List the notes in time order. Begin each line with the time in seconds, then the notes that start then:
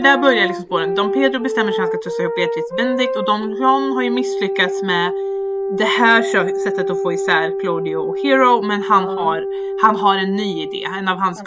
0.00 F4
0.69 G4
1.37 A4
2.04 A#4
2.70 C5
3.39 G4